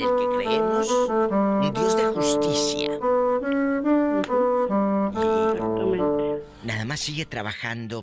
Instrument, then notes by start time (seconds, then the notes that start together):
bassoon
0.00 B3
0.44 A3
0.86 B3
1.07 A3
1.29 G3
1.73 A3
2.13 D3
3.00 B3
3.40 C#4
3.82 D4
4.27 B3
4.68 G3
5.14 A3
5.56 A2
5.96 D3